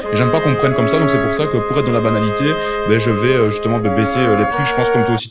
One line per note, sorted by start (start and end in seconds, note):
0.00 0.72 G#3
0.00 4.49 G#4
0.00 0.70 C5
0.00 0.69 D#5
0.69 1.40 C#4
0.69 1.39 C#5
0.69 1.38 E5
1.40 3.81 G#3
1.40 3.82 C5
1.40 3.82 D#5
3.82 4.13 C#4
3.82 5.19 C#5
3.82 4.50 F5
4.13 4.47 C4
4.50 5.19 A#3
4.50 5.19 A#4
4.50 5.19 F#5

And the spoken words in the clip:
Et j'aime pas qu'on me prenne comme ça, donc c'est pour ça que pour être dans la banalité, ben, je vais euh, justement ben, baisser euh, les prix, je pense comme toi aussi